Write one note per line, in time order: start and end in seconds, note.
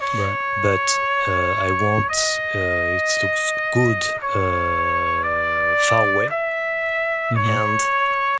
0.00 2.09 C#5
2.09 4.19 D#5
4.21 5.23 C#5
5.23 6.28 D5
6.30 7.35 E5
7.35 8.38 C#5